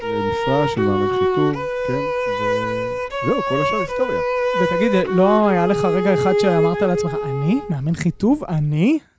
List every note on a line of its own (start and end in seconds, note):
0.00 0.77 A#4
0.77 1.54 F#4
1.54 3.10 B4
3.10 3.87 C#5
3.87 5.04 B4
5.06 5.42 F#4
5.42 7.76 G#4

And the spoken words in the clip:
למשרה של מאמן חיטוב, כן, וזהו, כל השאר היסטוריה. ותגיד, לא היה לך רגע אחד שאמרת לעצמך, אני? מאמן חיטוב? אני?